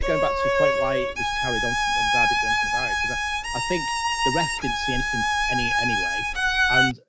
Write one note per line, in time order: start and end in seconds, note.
0.02 1.15 C#5
1.15 3.44 G#5
3.44 4.59 A#5
4.61 6.34 G#5
6.35 6.91 F#5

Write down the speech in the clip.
going back to your point, why it was carried on from, and VAR didn't do anything about it because I, I think the ref didn't see anything any anyway, and